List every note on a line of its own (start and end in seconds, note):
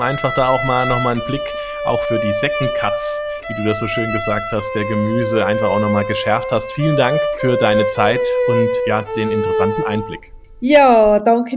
0.00 1.13 E5
1.16 3.42 D5
3.43 4.56 E5
4.56 6.79 C5
6.79 7.35 D5
7.38 7.95 C5
7.95 9.05 B4
9.05 10.18 A4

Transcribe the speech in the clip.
einfach da auch mal nochmal einen Blick auch für die Second-Cuts wie du das so schön gesagt hast, der Gemüse einfach auch nochmal geschärft hast. Vielen Dank für deine Zeit und ja, den interessanten Einblick. Ja, danke